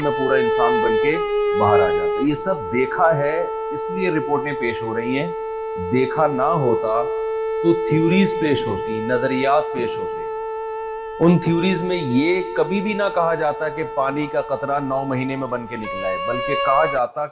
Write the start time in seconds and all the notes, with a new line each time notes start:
0.00 A4
1.12 G#4
2.28 A4
15.83 C#5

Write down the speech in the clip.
میں پورا انسان بن کے باہر آ جاتا ہے یہ سب دیکھا ہے اس لیے رپورٹیں پیش ہو رہی ہیں دیکھا نہ ہوتا تو تھیوریز پیش ہوتی نظریات پیش ہوتے ان تھیوریز میں یہ کبھی بھی نہ کہا جاتا کہ پانی کا قطرہ نو مہینے میں بن کے نکلا ہے بلکہ کہا جاتا